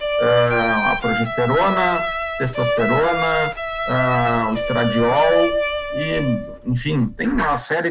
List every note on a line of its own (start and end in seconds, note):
0.00 0.50 D5
0.50 1.01 G5
1.01 1.25 F5
1.25 2.52 E5
2.54 2.79 D5
2.79 3.03 E5
3.03 3.54 F5
3.56 4.54 E5
4.54 6.58 D5